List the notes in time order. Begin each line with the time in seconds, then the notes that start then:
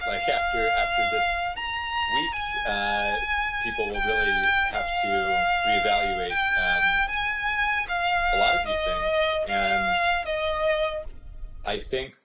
0.00 F5
1.56 A#5
2.33 G#5
3.93 G5
4.73 F5
6.29 G5
7.08 G#5
7.88 F5
8.65 D#5
9.48 F5
10.25 D#5